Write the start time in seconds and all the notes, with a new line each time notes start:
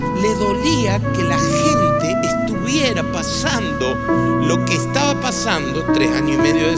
0.00 B4
1.02 C#5
1.50 D5
1.99 E5
2.52 C#5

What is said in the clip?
le dolía que la gente estuviera pasando lo que estaba pasando, tres años y medio de